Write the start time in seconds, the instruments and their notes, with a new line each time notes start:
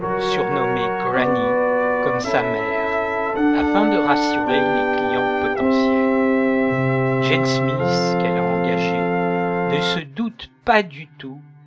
0.00 tuba F#3, trombone F#4, horn A#4, trumpet C#5
1.13 tuba B3, horn B4, trumpet D5
2.23 tuba C#4, trombone E4, horn A4, trumpet E5
3.35 trombone D4, tuba D4, trumpet F#5
4.45 tuba B3, horn G4, trumpet G5
5.56 tuba C4, trombone C4, trumpet E5
6.70 tuba C3
7.77 tuba F3, horn A4, trumpet F5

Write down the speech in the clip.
surnommée Granny, comme sa mère, afin de rassurer les clients potentiels. Jane Smith, qu'elle a engagée, ne se doute pas du tout